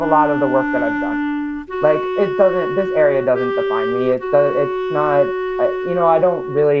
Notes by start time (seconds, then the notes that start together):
0.00 D4
1.67 F#4
3.31 G4
4.17 F#4